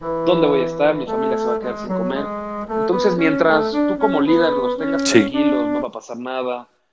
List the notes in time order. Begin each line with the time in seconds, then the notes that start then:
0.00 E3
1.06 A3
1.62 G#3
1.88 F#3
2.13 G#3
2.67 A3
2.90 B3
3.17 C#4
3.46 A3
3.71 D4
3.98 C#4
4.25 B3
4.77 C#4
5.32 D4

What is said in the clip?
¿Dónde voy a estar? Mi familia se va a quedar sin comer. Entonces, mientras tú como líder los tengas tranquilos, no va a pasar nada,